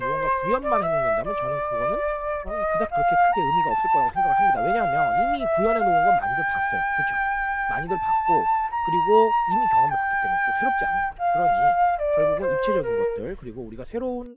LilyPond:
\new Staff \with { instrumentName = "flute" } { \time 4/4 \tempo 4 = 145 c''4. d''8 e''4 d''4~ | d''2 dis''4 f''4 | ais''4 a''4 g''4 f''4~ | f''4 e''4 f''4 g''4~ |
g''2. a''4~ | a''4 ais''2 a''4 | g''2. f''4~ | f''4 d''4 c''4 ais'4 | }